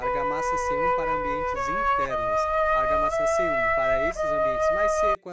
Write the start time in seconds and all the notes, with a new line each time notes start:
0.00 B4
1.55 C#5
2.08 D#5
3.09 E5
4.15 D#5